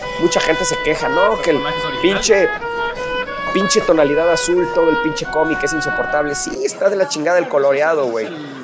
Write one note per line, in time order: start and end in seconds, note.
0.01 0.98 B4
0.98 1.30 A#4
1.30 2.27 B4
2.28 2.60 G#4
2.60 2.93 A#4
2.96 3.25 B4
3.25 3.91 C#5
3.93 4.56 B4
4.56 5.21 A#4
5.23 6.54 F#4